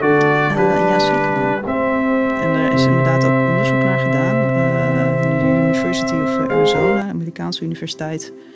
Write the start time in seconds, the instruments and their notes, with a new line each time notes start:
0.00 tuba D3, trombone F#4, horn A4, trumpet D5
0.53 tuba G3, trombone D4, horn G4, trumpet B4
1.65 tuba C4, trombone C4, trumpet E5
2.72 tuba C3
5.41 tuba C4
6.49 tuba G#3, horn G#4, trumpet F5
6.73 tuba G3, horn A#4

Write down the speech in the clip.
Uh, ja, zeker wel. En er is inderdaad ook onderzoek naar gedaan. Uh, de University of Arizona, de Amerikaanse universiteit,